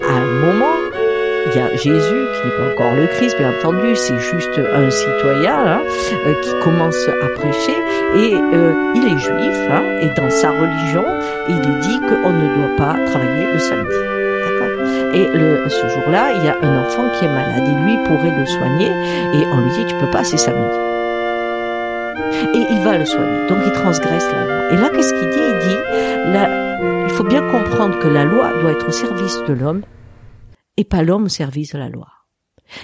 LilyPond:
<<
  \new Staff \with { instrumentName = "trumpet" } { \time 4/4 \tempo 4 = 65 cis''4 fis''4 e''2 | dis''4 e''4 cis''4 d''4 | e''4 fis''4 e''2 | fis''4 g''4 e''4 d''4 |
e''4 f''4 g''2 | a''2 f''2 | g''4 f''4 g''8 f''8 dis''4 | f''4. dis''8 d''2 | }
  \new Staff \with { instrumentName = "clarinet" } { \time 4/4 gis'4 cis''4 b'4 cis''4 | b'2 cis''4. b'8 | a'8 g'8 fis'4 b'4 a'4~ | a'4 g'4 c''4 b'4 |
c''2 d''4 c''4~ | c''2 d''2 | ais'8 c''8 d''2 c''4~ | c''4 ais'8 a'8 ais'2 | }
  \new Staff \with { instrumentName = "clarinet" } { \time 4/4 f'4 fis'4 gis'4 fis'4~ | fis'4 gis'4 fis'2 | e'4 d'2 cis'4 | d'2 e'8 f'8 g'4~ |
g'4 f'2 e'4 | f'1 | dis'4 gis'4 g'2 | c'4 f'2. | }
  \new Staff \with { instrumentName = "tuba" } { \time 4/4 b4 a4 gis4 ais4 | b4 gis4 ais4 b4 | cis'4 d'4 g4 a4 | d'8 c'8 b4 c'4 g4 |
c'4 a4 ais4 c'4 | f2 ais2 | dis'4 d'8 c'8 b4 c'8 ais8 | a8 g8 f4 ais2 | }
>>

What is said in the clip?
À un moment, il y a Jésus qui n'est pas encore le Christ, bien entendu, c'est juste un citoyen hein, qui commence à prêcher et il est juif hein, et dans sa religion, il est dit qu'on ne doit pas travailler le samedi. D'accord. Et le, ce jour-là, il y a un enfant qui est malade et lui pourrait le soigner et on lui dit tu peux pas, c'est samedi. Et il va le soigner. Donc il transgresse la loi. Et là, qu'est-ce qu'il dit? Il dit là, il faut bien comprendre que la loi doit être au service de l'homme et pas l'homme au service de la loi.